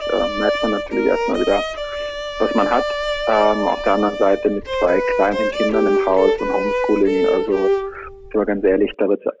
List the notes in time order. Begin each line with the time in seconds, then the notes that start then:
0.00 D5
0.91 A#4
1.34 D#5
1.76 D5
4.66 C5
4.87 B4
5.31 C5
5.52 D5
5.72 G4
6.17 A4
6.38 B4
7.05 A4
7.51 G4